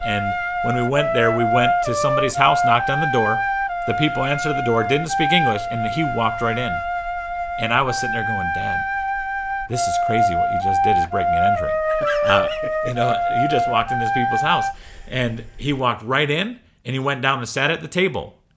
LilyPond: \new Staff \with { instrumentName = "flute" } { \time 4/4 \tempo 4 = 130 f''2 e''4 f''4 | d''4 f''4 g''2 | f''2. g''4 | f''1~ |
f''4 g''2.~ | g''4 f''2 g''4 | f''4 dis''4 d''4 dis''4 | f''2 g''2 | }